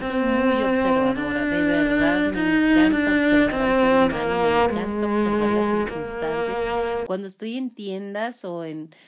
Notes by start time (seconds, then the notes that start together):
0.00 C4
1.16 D4
2.34 D#4
2.91 D4
3.51 C4
4.10 A#3
4.69 G#3
5.88 A#3